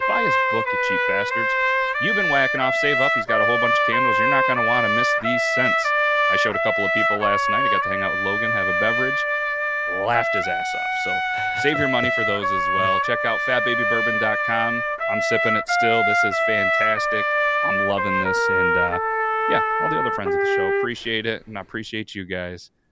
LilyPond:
\new Staff \with { instrumentName = "trumpet" } { \time 4/4 \tempo 4 = 92 c''4 b'4 c''4 d''4 | e''4 d''4 c''4 d''4 | e''4 d''4 e''4 cis''4 | d''2.~ d''8 e''8 |
fis''2 e''4 cis''4 | d''2. e''4 | f''4 e''4 d''4. c''8 | ais'4 a'2 g'4 | }